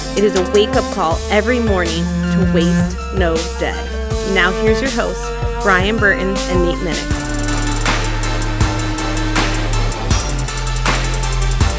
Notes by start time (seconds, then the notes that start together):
0.04 C4
0.96 A3
1.94 F3
2.90 A#3
3.88 A3
4.86 A#3
5.84 C4
6.77 D4
7.74 D#4